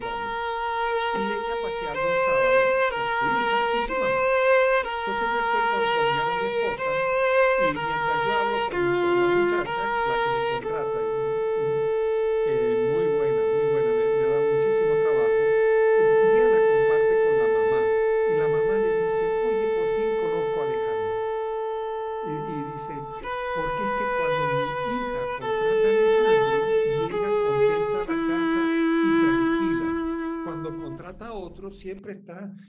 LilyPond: \new Staff \with { instrumentName = "violin" } { \time 4/4 \tempo 4 = 62 ais'2 c''4 ais'4 | c''4 ais'2 c''4 | ais'4 f'4 ais'4 a'4~ | a'1~ |
a'1~ | a'1 | b'2~ b'16 a'4.~ a'16 | gis'4 e'2. | }